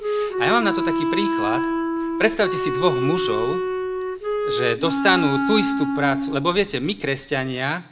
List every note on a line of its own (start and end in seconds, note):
0.00 0.30 G#4
0.30 0.59 F#4
0.59 2.37 E4
2.38 4.16 F#4
4.20 4.77 G#4
4.77 6.55 C#4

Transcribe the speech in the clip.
A ja mám na to taký príklad. Predstavte si dvoch mužov, že dostanú tú istú prácu. Lebo viete, my kresťania,